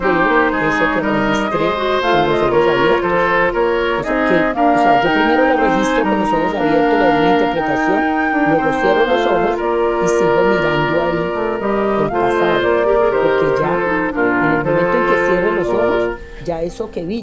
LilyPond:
<<
  \new Staff \with { instrumentName = "flute" } { \time 4/4 \tempo 4 = 119 c''4. cis''8 dis''2 | f''8 dis''8 cis''4 c''4 cis''4 | dis''4 f''4 g''4. gis''8 | ais''4 f''2 g''4~ |
g''2 f''4 d''4~ | d''2. dis''4 | f''8 dis''8 d''4 c''2 | ais'4 c''2 d''4 | }
  \new Staff \with { instrumentName = "oboe" } { \time 4/4 g'4 gis'4 ais'4 c''4~ | c''4 ais'4 a'4 ais'4 | gis'4 ais'2 c''4 | ais'1~ |
ais'4 c''2 ais'4~ | ais'1 | c''4. ais'4. a'4 | f'4 a'2 ais'4 | }
  \new Staff \with { instrumentName = "clarinet" } { \time 4/4 dis'2. gis'8 fis'8 | f'1 | dis'4 ais4 dis'2~ | dis'4 d'2 dis'4~ |
dis'2 f'2~ | f'2. g'4 | f'4. g'16 gis'16 g'4 f'8 dis'8 | d'4 f'2. | }
  \new Staff \with { instrumentName = "bassoon" } { \time 4/4 c'8 ais8 gis4 g4 gis4 | a4 ais4 f4 ais4 | c'4 d'4 dis'4 c'4 | g8 gis8 ais2 dis'4~ |
dis'8 d'8 c'8 ais8 a4 ais4~ | ais2~ ais8 a8 g4 | a4 ais4 dis4 f4 | ais,4 f2 ais,4 | }
>>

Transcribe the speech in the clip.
veo eso que registré con los ojos abiertos. O sea, que, o sea, yo primero lo registro con los ojos abiertos, le doy una interpretación, luego cierro los ojos y sigo mirando ahí el pasado, porque ya en el momento en que cierre los ojos, ya eso que vi